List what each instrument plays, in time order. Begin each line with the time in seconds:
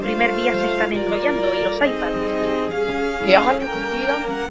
0.00 cello A3, viola F4, violin C5 F5
0.91 cello A#3, violin A#4 D5
1.81 cello C4, viola D#4, violin G#4 D#5
2.70 cello C#4, viola C#4, violin F5
3.59 cello A#3, violin A#4 G5
4.29 violin F#5